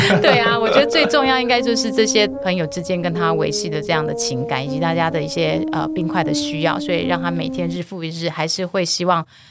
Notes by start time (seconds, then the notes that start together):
0.00 G#3
0.80 A#3
1.54 C4
2.32 C#4
3.11 G#3
3.91 A#3
4.65 C4
5.09 C#4
5.45 D#4
6.22 D4
7.01 C4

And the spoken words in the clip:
对啊，我觉得最重要应该就是这些朋友之间跟他维系的这样的情感，以及大家的一些呃冰块的需要，所以让他每天日复一日，还是会希望